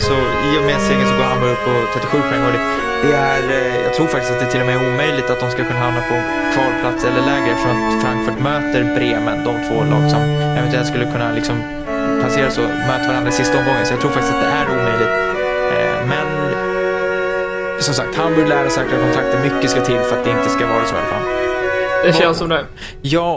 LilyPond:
<<
  \new Staff \with { instrumentName = "violin" } { \time 4/4 \tempo 4 = 86 dis''2. e''4 | fis''4 dis''2. | gis''2 a''2 | fis''1~ |
fis''4 e''4 fis''4 gis''4 | fis''4 e''4 d''4 cis''4~ | cis''2 b'4 cis''4 | dis''4 e''4 dis''4 cis''4 | }
  \new Staff \with { instrumentName = "trumpet" } { \time 4/4 c''4 cis''4 c''4 cis''4~ | cis''4 b'2.~ | b'2 cis''2 | a'1~ |
a'2. b'4 | cis''4 ais'4 b'4 ais'4~ | ais'2 gis'4 fis'4~ | fis'4 cis''4. b'4. | }
  \new Staff \with { instrumentName = "cello" } { \time 4/4 gis'4 ais'4 gis'2 | fis'1 | e'1 | d'1~ |
d'4 a4 d'2 | cis'4 fis'2.~ | fis'2 dis'8 e'8 dis'8 cis'8~ | cis'8 b4 ais8 fis'2 | }
  \new Staff \with { instrumentName = "double bass" } { \time 4/4 gis4 g4 gis4 cis'4 | ais4 b2. | e'4 d'4 cis'4 a4 | d'2 d2 |
d'4 cis'4 d'4 b4 | ais4 fis4 b4 fis4~ | fis2 gis4 ais4 | b4 cis'4 dis'8 e'8 fis'4 | }
>>